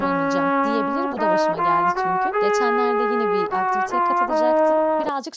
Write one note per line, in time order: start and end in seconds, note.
0.00 1.16 C#4
1.17 1.56 D#4
1.57 1.95 F4
1.95 2.32 F#4
2.32 3.49 G#4
3.51 3.90 F#4
3.90 4.29 F4
4.29 5.06 D#4